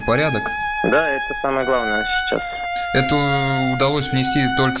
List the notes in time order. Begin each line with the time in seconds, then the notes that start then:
0.00 G#5
1.59 F#5
2.36 F5
4.00 F#5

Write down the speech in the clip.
порядок. Да, это самое главное сейчас. Это удалось внести только